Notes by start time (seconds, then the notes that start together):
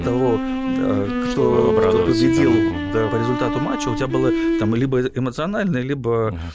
0.00 C4
1.06 B3
1.37 A3
2.05 E4
2.73 D4
4.09 E4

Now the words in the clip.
от того, э, кто, кто победил да, mm-hmm. по результату матча, у тебя было там либо эмоциональное, либо